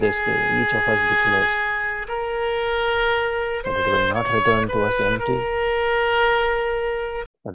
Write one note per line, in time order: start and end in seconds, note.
0.00 2.07 G#4
2.08 3.63 A#4
3.63 4.14 C5
4.14 4.66 C#5
4.68 5.19 B4
5.19 7.26 A#4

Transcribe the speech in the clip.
this day. Each of us declares that it will not return to us empty, but